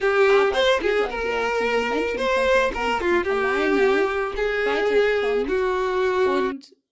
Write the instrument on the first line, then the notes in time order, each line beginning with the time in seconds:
violin
0.00 G4
0.53 C5
0.82 G#4
1.09 A#4
2.17 C5
2.74 A#4
3.00 F4
3.24 G4
4.36 G#4
5.48 F#4